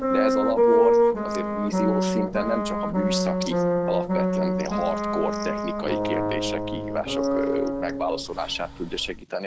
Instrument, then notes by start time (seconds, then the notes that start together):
bassoon
0.00 C4
0.55 A#3
1.13 G#3
1.71 F#3
2.33 G#3
2.92 F#3
3.49 F3
4.07 F#3
4.70 G#3
5.84 G#2
7.04 C#3